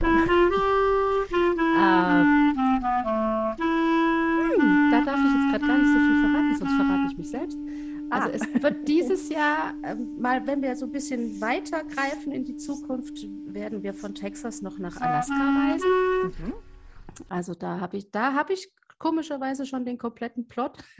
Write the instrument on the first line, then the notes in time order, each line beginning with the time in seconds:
clarinet
0.01 E4
0.27 F4
0.50 G4
1.30 F4
1.55 E4
2.05 D4
2.54 C4
2.80 B3
3.03 A3
3.58 E4
4.55 D4
5.07 C#4
5.58 D4
6.61 C#4
7.11 D4
14.99 B3
15.27 C#4
15.78 F#4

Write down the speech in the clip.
dann? Äh, hm, da darf ich jetzt gerade gar nicht so viel verraten, sonst verrate ich mich selbst. Also ah. es wird dieses Jahr äh, mal, wenn wir so ein bisschen weitergreifen in die Zukunft, werden wir von Texas noch nach Alaska reisen. Mhm. Also da habe ich, da habe ich komischerweise schon den kompletten Plot.